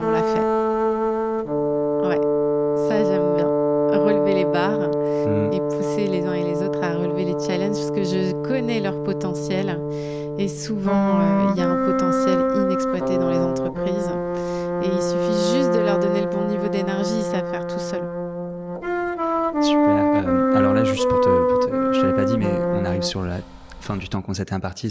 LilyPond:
\new Staff \with { instrumentName = "bassoon" } { \time 4/4 \tempo 4 = 83 a2 d2~ | d1~ | d1~ | d2. g4 |
c'2 c4 f4~ | f1~ | f2 f'8 e'8 d'4 | c'4 b4 c'4 f4 | }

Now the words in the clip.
on l'a fait. Ouais, ça j'aime bien relever les barres mm. et pousser les uns et les autres à relever les challenges parce que je connais leur potentiel et souvent euh, il y a un potentiel inexploité dans les entreprises et il suffit juste de leur donner le bon niveau d'énergie, ils savent faire tout seul. Super. Euh, alors là, juste pour te, pour te, je te l'ai pas dit, mais on arrive sur la fin du temps qu'on s'était imparti.